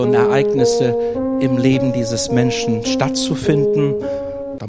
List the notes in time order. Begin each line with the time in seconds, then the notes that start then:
0.01 G#3
0.57 A#3
1.14 C4
1.71 C#4
2.28 A#3
2.84 C4
3.44 G#3
4.00 C#4